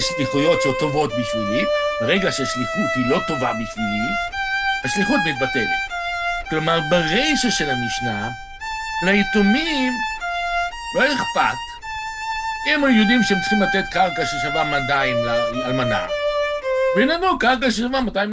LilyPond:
\new Staff \with { instrumentName = "violin" } { \time 4/4 \tempo 4 = 112 c''2 d''2 | e''2. f''4 | g''4 gis''4 g''4 f''4 | g''1 |
a''4 g''4 a''4 f''4 | ais''2 a''2 | g''2 f''2 | d''4 dis''4 d''4 c''4 | }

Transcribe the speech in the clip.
שליחויות שטובות בשבילי, ברגע שהשליחות היא לא טובה בשבילי, השליחות מתבטלת. כלומר, ברישה של המשנה, ליתומים לא אכפת. אם הם יודעים שהם צריכים לתת קרקע ששווה 200 לאלמנה, ויננו קרקע ששווה 200